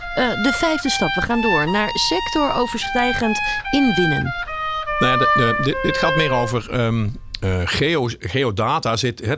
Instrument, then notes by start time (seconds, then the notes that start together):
oboe
0.00 F5
0.84 G5
1.29 A5
1.66 A#5
2.81 G5
3.22 G#5
3.64 G5
4.25 F5
4.46 D#5
4.86 D5
5.71 C5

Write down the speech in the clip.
Uh, de vijfde stap, we gaan door naar sectoroverstijgend inwinnen. Nou ja, de, de, dit, dit, gaat meer over um, uh, geo, geodata zit hè,